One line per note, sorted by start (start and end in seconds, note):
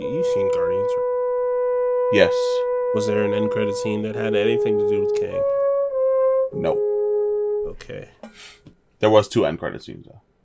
0.00 4.09 B4
4.10 5.29 G#4
5.29 5.90 C#5
5.90 6.51 C5
6.52 7.73 G#4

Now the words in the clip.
You seen Guardians? Right? Yes. Was there an end credit scene that had anything to do with Kang? No. Okay. There was two end credit scenes though.